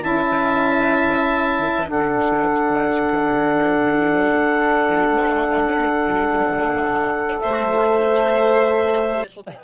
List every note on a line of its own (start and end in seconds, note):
0.00 1.86 C#4
0.00 1.85 E4
0.00 1.87 E5
0.00 1.87 A5
1.86 7.40 D4
1.86 9.24 A4
1.86 7.41 D5
1.86 7.40 F#5
7.40 9.24 A3
7.40 9.24 C5
7.40 9.24 E5